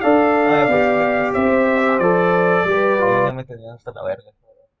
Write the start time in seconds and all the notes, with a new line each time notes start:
0.00 D4 A4 D5 F5
0.67 B3 G4
1.32 C4 C5 E5
1.98 F3 A4 D5
2.64 G3 G4
2.70 B4
2.99 F4